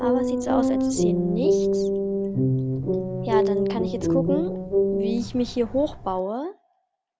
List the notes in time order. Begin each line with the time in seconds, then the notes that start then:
0.00 B3
0.47 C4
0.97 F3
1.42 G3
2.35 C3
2.86 F#3
3.29 G3
3.78 F#3
4.02 E3
4.25 F#3
4.70 G3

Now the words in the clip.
Aber es sieht so aus, als ist hier nichts. Ja, dann kann ich jetzt gucken, wie ich mich hier hochbaue.